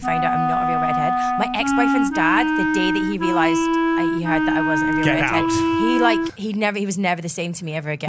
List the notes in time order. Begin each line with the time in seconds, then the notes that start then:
0.02 B3
1.59 C#4
2.10 D#4
3.18 E4
4.22 D#4
5.29 E4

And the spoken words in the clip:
find out I'm not a real redhead. My ex boyfriend's dad, the day that he realized. I, he heard that I wasn't a real Get redhead. out. He like he never he was never the same to me ever again.